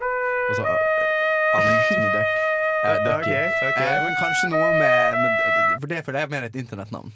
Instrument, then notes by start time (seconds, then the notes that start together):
trumpet
0.00 B4
0.63 D#5
3.21 E5
3.86 F#5
4.51 D#5
5.12 E5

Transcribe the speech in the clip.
Og så eh, And som i duck. Eh, Ducky. Okay, okay. Eh, men kanskje noe med, med For det, føler jeg er mer et internettnavn.